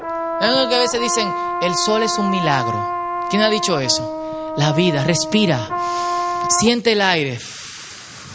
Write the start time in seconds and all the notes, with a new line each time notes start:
0.00 E4
0.96 F4
3.81 D#4
5.69 F4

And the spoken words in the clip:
que a veces dicen, el sol es un milagro. ¿Quién ha dicho eso? La vida, respira, siente el aire,